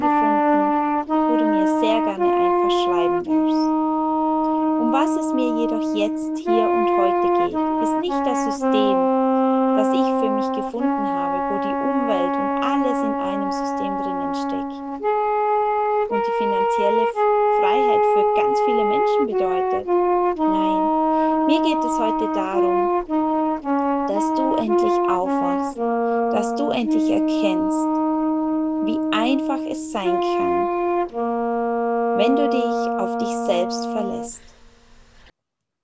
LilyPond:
\new Staff \with { instrumentName = "saxophone" } { \time 4/4 \tempo 4 = 56 d'4 dis'4 f'4 dis'4~ | dis'2 f'4 dis'8 cis'8 | c'2 cis'2~ | cis'2 gis'4 ais'4 |
gis'2 fis'8 f'8 dis'4~ | dis'4 f'8 dis'8 cis'8 dis'8 f'8 cis'8 | ais4 dis'2. | f'4 ais2. | }